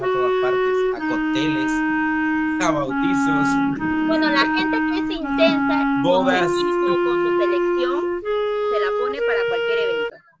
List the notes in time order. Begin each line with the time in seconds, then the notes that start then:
0.00 F#4
0.96 D#4
2.85 C#4
3.76 D#4
5.19 C#4
6.13 C4
6.35 F4
8.22 G#4
9.16 A#4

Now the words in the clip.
a todas partes, a cócteles, a bautizos. Bueno, la gente que es intensa bodas. Con, su selección se la pone para cualquier evento.